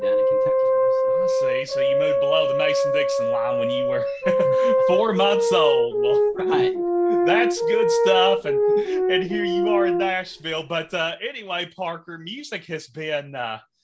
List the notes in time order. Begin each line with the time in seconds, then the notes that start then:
0.00 C5
1.68 C#5
4.21 C5
5.06 A#4
5.91 G#4
6.35 F#4
6.73 F4
7.56 A#4
8.44 G#4
8.84 F#4
9.29 F4